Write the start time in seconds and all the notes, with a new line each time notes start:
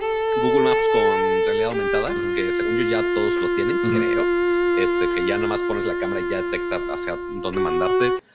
0.00 A4
1.72 G4
2.07 F4
7.53 F#4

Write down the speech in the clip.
Google Maps con realidad aumentada, que según yo ya todos lo tienen, creo. Este, que ya nomás pones la cámara y ya detecta hacia dónde mandarte.